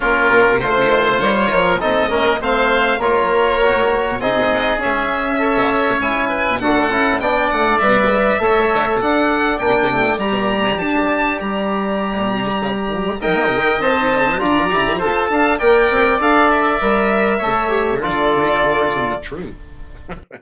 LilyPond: <<
  \new Staff \with { instrumentName = "violin" } { \time 4/4 \tempo 4 = 100 ais'4 c''4 cis''4 dis''4 | f''4 cis''2 dis''4 | e''2 gis''4 fis''4 | g''8 fis''8 e''2 fis''4 |
g''4 ais''4 a''4 ais''4~ | ais''2 g''4 a''4 | ais''4 a''4 g''4 f''8 e''8~ | e''2 d''2 | }
  \new Staff \with { instrumentName = "oboe" } { \time 4/4 f'4 c''4. ais'8 a'8 ais'8 | c''4 ais'2 gis'4~ | gis'4 cis''4. b'8 a'4 | d''2 cis''4 d''4~ |
d''1~ | d''2 dis''2 | d''4 c''8 f''8 d''2~ | d''4 cis''4 a'2 | }
  \new Staff \with { instrumentName = "trombone" } { \time 4/4 cis'4 f'2 dis'8 cis'8 | c'4 f'4 fis'4 dis'4 | cis'4 a'4 e'4 fis'8 e'8 | d'4 b'4 a'2 |
d'4 g'2.~ | g'2 ais'4 c''4 | f'8 g'8 a'4 ais'4 a'4 | ais'4 a'8 g'8 f'2 | }
  \new Staff \with { instrumentName = "bassoon" } { \time 4/4 ais4 a4 g8 f8 c'8 ais8 | a4 ais2 c'4 | cis'2. d'8 cis'8 | b8 a8 g4 a4 d'4 |
ais8 a8 g4 d'4 g4~ | g2 dis'4 c'4 | d'8 e'8 f'8 d'8 ais8 c'8 d'4 | g4 a4 d2 | }
>>